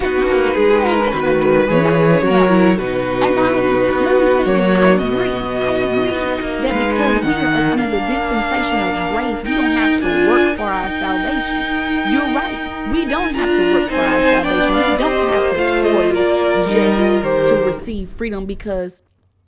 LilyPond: <<
  \new Staff \with { instrumentName = "violin" } { \time 4/4 \tempo 4 = 108 b'2. cis''4~ | cis''4 b'2. | cis''4 dis''2. | f''8 gis''8 fis''4 f''2~ |
f''4 g''4 gis''4 g''4~ | g''2.~ g''8 gis''8 | ais''4 gis''4 g''8 f''8 dis''4 | f''8 dis''8 d''4 dis''4 c''4 | }
  \new Staff \with { instrumentName = "violin" } { \time 4/4 fis'4 gis'8 ais'8 b'2 | ais'4 fis'2.~ | fis'1 | b'4 ais'2.~ |
ais'1~ | ais'1~ | ais'4 c''4 d''4 c''4~ | c''4 ais'2. | }
  \new Staff \with { instrumentName = "viola" } { \time 4/4 dis'2 fis'4 gis'4 | fis'8 e'8 dis'2. | ais4 b2 dis'4~ | dis'2 d'2~ |
d'4 dis'4 f'4 dis'4~ | dis'1 | f'4 dis'4 d'4 g'4 | f'2 dis'8 f'8 g'4 | }
  \new Staff \with { instrumentName = "cello" } { \time 4/4 b8 ais8 gis4 dis4 e4 | fis4 b,2 b4 | fis4 b,2 b8 ais8 | gis4 dis4 ais2~ |
ais4 dis'4 d'4 dis'4~ | dis'1 | d'4 c'4 b4 c'8 ais8 | a4 ais4 g4 dis4 | }
>>